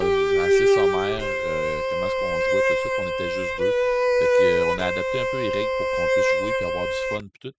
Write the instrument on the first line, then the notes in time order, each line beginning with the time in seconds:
violin
0.00 G4
1.19 C5
3.58 B4
4.80 C5